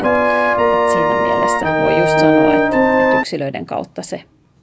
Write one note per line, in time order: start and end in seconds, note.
0.00 0.56 B3
0.00 1.62 F4
0.00 1.61 D5
0.00 0.56 G#5
0.57 1.63 A#3
0.57 1.64 A#5
1.62 2.16 D#3
1.62 3.23 D#4
1.62 2.69 A#4
1.62 2.72 G5
2.16 2.43 D#4
2.44 2.71 D4
2.69 3.23 C4
2.69 3.23 C5
2.69 3.23 A5